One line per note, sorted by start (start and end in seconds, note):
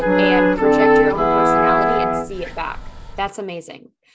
0.00 0.58 F#3
0.00 0.58 D4
0.00 0.56 G#4
0.00 0.56 B4
0.57 1.13 D3
0.57 1.13 C4
0.57 1.12 A4
0.57 1.14 A4
1.13 2.25 E3
1.13 2.27 B3
1.13 2.28 E4
1.13 2.27 G#4